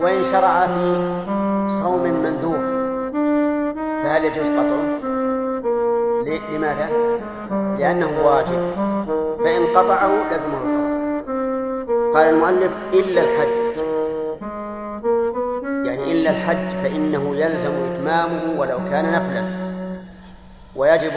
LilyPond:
\new Staff \with { instrumentName = "bassoon" } { \time 4/4 \tempo 4 = 96 c'4 f4 g4 c4 | c'4 d'4 dis'4 d'4 | c'4 ais4 gis4 ais8 gis8 | g8 f8 dis8 f8 g8 dis8 ais4 |
dis'4 d'4 c'4 ais4 | gis4 ais4 dis4 gis4 | ais8 b8 cis'8 cis8 fis2 | f2 fis2 | }